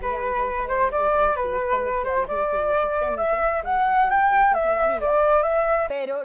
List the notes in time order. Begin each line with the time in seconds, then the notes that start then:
0.01 B4
0.68 C5
0.91 D5
1.36 B4
2.04 C5
2.27 D5
3.17 E5
3.64 F#5
4.10 G5
4.54 E5
5.00 D5
5.42 E5